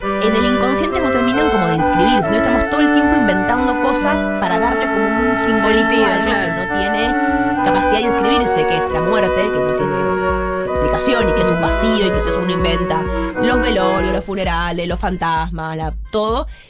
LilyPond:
<<
  \new Staff \with { instrumentName = "flute" } { \time 4/4 \tempo 4 = 135 d''2 e''4 fis''4 | g''4 e''4 fis''2~ | fis''4 e''2.~ | e''2. fis''4~ |
fis''4 g''4 fis''2 | dis''2 cis''2 | dis''2 e''4 dis''8 cis''8~ | cis''2 b'2 | }
  \new Staff \with { instrumentName = "oboe" } { \time 4/4 b'2 c''2 | b'4 a'2. | b'2 a'2~ | a'1~ |
a'4 b'4 cis''8 d''8 cis''4 | b'2 ais'2 | b'1~ | b'4 ais'4 fis'4 gis'4 | }
  \new Staff \with { instrumentName = "clarinet" } { \time 4/4 g'2. a'4 | d'4 e'4 d'2~ | d'2 cis'2~ | cis'2. d'4~ |
d'2 cis'4 fis'4~ | fis'1~ | fis'2 e'8 fis'8 gis'4 | fis'4. e'8 dis'4 e'4 | }
  \new Staff \with { instrumentName = "bassoon" } { \time 4/4 g2 c'4 a4 | b4 cis'4 d'2 | b4 g4 a2~ | a2. d'4 |
cis'4 b4 ais2 | b4 b,4 fis2 | b4 ais4 gis4 fis8 e8 | fis2 b,4 e4 | }
>>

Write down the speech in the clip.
en el inconsciente no terminan como de inscribirse. Entonces estamos todo el tiempo inventando cosas para darle como un simbolismo Sentido, a algo claro. que no tiene capacidad de inscribirse, que es la muerte, que no tiene explicación y que es un vacío y que entonces uno inventa los velorios, los funerales, los fantasmas, la- todo.